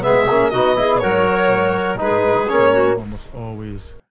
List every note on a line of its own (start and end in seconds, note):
0.00 0.28 G#3
0.00 0.25 B3
0.00 0.50 G#4
0.00 0.49 E5
0.28 0.52 A#3
0.28 0.53 C#4
0.49 1.03 B3
0.49 0.75 D#4
0.49 0.75 F#4
0.49 0.98 D#5
0.75 1.00 E4
0.75 1.01 G#4
0.98 2.00 F#3
0.98 1.97 F#4
0.98 1.99 A#4
0.98 1.96 C#5
1.97 2.49 G#3
1.97 2.46 D#4
1.97 2.71 G#4
1.97 2.49 B4
2.48 3.00 A#3
2.48 2.97 C#4
2.48 2.98 C#5
2.71 2.96 F#4